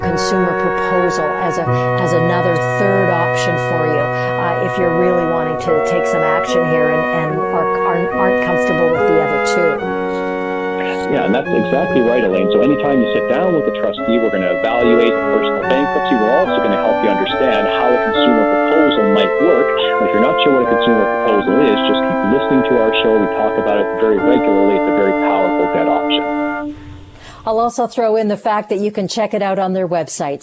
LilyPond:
<<
  \new Staff \with { instrumentName = "trumpet" } { \time 4/4 \tempo 4 = 72 cis''2 dis''2~ | dis''2~ dis''8. e''4 dis''16~ | dis''8. cis''4 dis''4 f''4 fis''16~ | fis''4.~ fis''16 gis''4 dis''4~ dis''16~ |
dis''8. e''2 a''4 g''16~ | g''4.~ g''16 f''4 e''4 f''16~ | f''8. g''2.~ g''16~ | g''4 f''2. | }
  \new Staff \with { instrumentName = "horn" } { \time 4/4 ais'2 b'2~ | b'2~ b'8. cis''4 b'16~ | b'8. ais'4 b'2 ais'16~ | ais'4.~ ais'16 cis''4 c''4~ c''16~ |
c''8. cis''2. d''16~ | d''8. e''4 d''4 c''4~ c''16~ | c''8. d''4 c''4 a'4~ a'16~ | a'1 | }
  \new Staff \with { instrumentName = "trombone" } { \time 4/4 fis'1~ | fis'1~ | fis'2~ fis'8. gis'4 cis'16~ | cis'4.~ cis'16 gis'2~ gis'16~ |
gis'4.~ gis'16 cis'4 fis'4 e'16~ | e'16 d'8 a'2~ a'8 g'8 f'16~ | f'4.~ f'16 e'2~ e'16~ | e'4 d'2. | }
  \new Staff \with { instrumentName = "tuba" } { \time 4/4 fis2 b,2~ | b,4.~ b,16 b4 ais4 b16~ | b8. fis4 b4 gis4 fis16~ | fis4.~ fis16 f8 fis8 gis4~ gis16~ |
gis8. cis'4 a8 gis8 fis4 b16~ | b8. cis'4 d'4 a4~ a16~ | a8. ais4 c'4 cis'4~ cis'16~ | cis'4 d'2. | }
>>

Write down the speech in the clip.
consumer proposal as a, as another third option for you. Uh, if you're really wanting to take some action here and, and are, are, aren't comfortable with the other two. Yeah, that's exactly right, Elaine. So anytime you sit down with a trustee, we're going to evaluate a personal bankruptcy. We're also going to help you understand how a consumer proposal might work. And if you're not sure what a consumer proposal is, just keep listening to our show. We talk about it very regularly. It's a very powerful debt option. I'll also throw in the fact that you can check it out on their website,